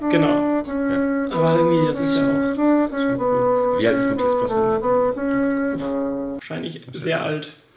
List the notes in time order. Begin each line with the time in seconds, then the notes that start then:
0.00 D4
0.66 C#4
1.31 B3
1.92 C#4
2.56 D4
2.91 C#4
3.17 B3
3.84 C#4
4.15 B3
4.48 A3
4.80 B3
5.15 C#4
5.77 C#3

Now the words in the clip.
genau. Ja, Aber irgendwie, das ist ja auch schon cool. Aber wie alt ist denn Pierce Brosnan jetzt eigentlich? Uff, wahrscheinlich ist sehr alt.